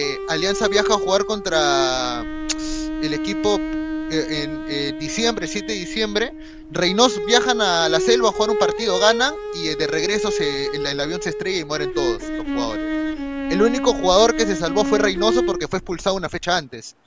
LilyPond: \new Staff \with { instrumentName = "viola" } { \time 4/4 \tempo 4 = 123 g'2. f'4 | dis'1~ | dis'1~ | dis'2 gis'2 |
fis'4 gis'4 ais'4 gis'4~ | gis'1 | fis'8 f'8 dis'8 cis'8 dis'4 cis'4~ | cis'4 dis'4 cis'4 f'4 | }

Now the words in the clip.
Alianza viaja a jugar contra el equipo en eh, diciembre, 7 de diciembre. Reynoso viajan a la selva a jugar un partido, ganan y de regreso se, el, el avión se estrella y mueren todos los jugadores. El único jugador que se salvó fue Reynoso porque fue expulsado una fecha antes.